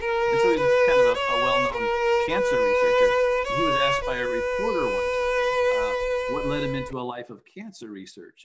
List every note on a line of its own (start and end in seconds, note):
0.00 0.57 A#4
0.57 1.14 B4
1.14 1.72 C#5
1.73 2.29 A#4
2.29 3.44 B4
3.44 4.01 C#5
4.01 6.90 B4